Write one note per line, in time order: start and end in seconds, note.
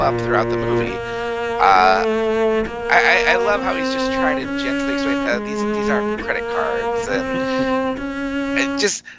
0.00 0.86 A#2
0.86 1.74 A#3
1.76 2.65 A3
2.66 3.53 A#3
3.53 4.41 C4
4.44 5.30 C#4
5.30 6.18 G#3
6.20 7.08 A#3
7.08 7.96 C4
7.97 8.84 C#4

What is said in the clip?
up throughout the movie. Uh, I, I, love how he's just trying to gently explain uh, these these aren't credit cards, and it just